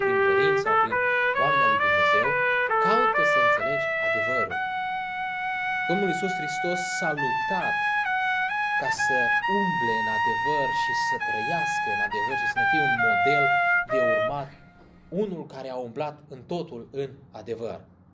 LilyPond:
\new Staff \with { instrumentName = "trumpet" } { \time 4/4 \tempo 4 = 134 g'4. a'8 b'4 cis''4 | d''4 b'4 a'4 d''4 | e''2 fis''2~ | fis''1 |
a''4 gis''4 fis''4 gis''8. a''16 | gis''4 ais''2.~ | ais''4 gis''2 ais''8 gis''8 | g''4 f''2 dis''4 | }